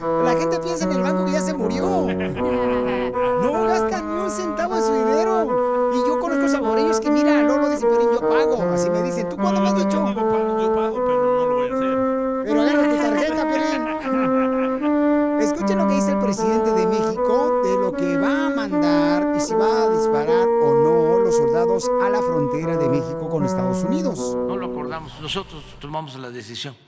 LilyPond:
\new Staff \with { instrumentName = "bassoon" } { \time 4/4 \tempo 4 = 77 e4 fis4 fis,4 b,4 | b8 a8 gis4 a4 b4 | cis'8 a8 d'4 ais8 dis8 f4 | g4 a4 b4 c'4 |
d'4 dis'4 c'4 d'4 | g4 a4 b4 cis'4 | d'4 a4 ais2 | b4 e4 fis4 b,4 | }